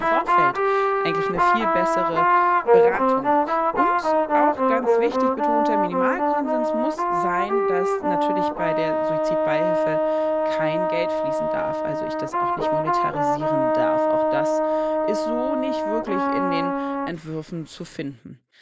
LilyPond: \new Staff \with { instrumentName = "trombone" } { \time 4/4 \tempo 4 = 112 e'8 f'8 g'4. f'8 e'4 | f'4 ais8 c'8 d'8 e'8 f'8 dis'8 | d'8 c'8 ais8 c'8 d'4 c'8 d'8 | dis'4 f'4 g'4 d'4 |
dis'1~ | dis'2. f'8 dis'8 | f'8 d'8 dis'2.~ | dis'2 cis'2 | }